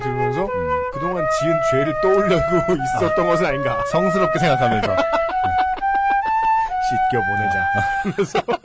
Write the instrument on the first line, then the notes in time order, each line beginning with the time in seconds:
flute
0.00 G#4
0.46 B4
0.91 C#5
1.15 D#5
1.38 E5
1.84 D#5
2.28 E5
2.77 F#5
2.99 D#5
3.47 C#5
3.90 D#5
4.36 F#5
4.85 E5
5.29 F#5
5.80 G5
6.21 A5
6.68 F#5
7.12 G5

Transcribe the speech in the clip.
들으면서 음. 그동안 지은 죄를 떠올려고 있었던 것은 아닌가. 성스럽게 생각하면서. 씻겨 보내자. 그래서